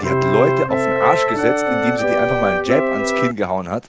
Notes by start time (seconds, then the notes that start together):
0.00 C3 E4 G4 C5
0.67 C4 A4 C5 E5
0.98 A3
1.33 D4 D5 F#5
1.66 C4
1.98 B3 G4 G5
2.64 C4 C5 E5
2.98 B4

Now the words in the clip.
Die hat Leute auf den Arsch gesetzt, indem sie die einfach mal einen Jab ans Kinn gehauen hat.